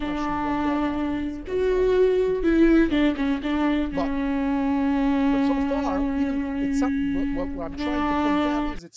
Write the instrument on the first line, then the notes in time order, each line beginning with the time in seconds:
viola
0.00 D4
1.47 F#4
2.43 E4
2.90 D4
3.16 C#4
3.42 D4
3.91 C#4
7.78 D4